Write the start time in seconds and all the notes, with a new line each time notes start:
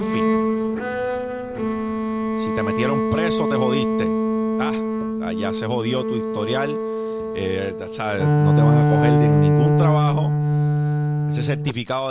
0.00 A3
0.78 B3
1.57 A3
8.19 D3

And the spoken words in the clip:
fin. Si te metieron preso, te jodiste. Ah, ya se jodió tu historial eh, no te van a coger en ningún trabajo. Ese certificado